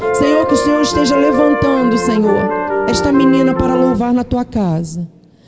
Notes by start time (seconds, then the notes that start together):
0.00 A3 F4 C5 F5
0.22 D#5
0.47 A#3 D5
0.70 A#4
0.90 F3 A4 C5
1.13 A3 C5
1.33 A#3 D5
1.57 A#4
1.76 F3 A4 C5
2.24 F#3 D4 D5
2.50 C5
2.67 G3 G4 A#4
2.88 F3
3.12 E3 C4 C5
3.55 F3 F4 A4